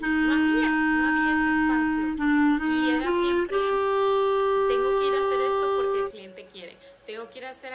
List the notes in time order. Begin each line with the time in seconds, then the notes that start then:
0.00 D#4
2.17 D4
2.58 D#4
3.03 F4
3.50 G4